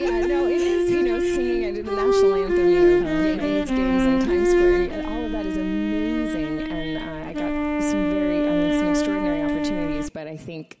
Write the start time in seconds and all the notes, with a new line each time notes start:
0.00 F4
1.85 G4
2.47 F4
3.05 D#4
3.40 D4
3.67 C4
4.26 F4
4.90 D#4
7.33 D4